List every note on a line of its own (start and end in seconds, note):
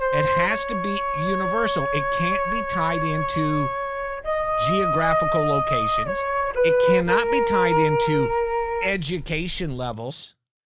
0.00 0.47 C5
0.48 4.23 C#5
4.24 6.06 D#5
6.06 6.53 C#5
6.55 7.02 B4
7.07 8.94 A#4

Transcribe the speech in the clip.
It has to be universal. It can't be tied into geographical locations. It cannot be tied into education levels.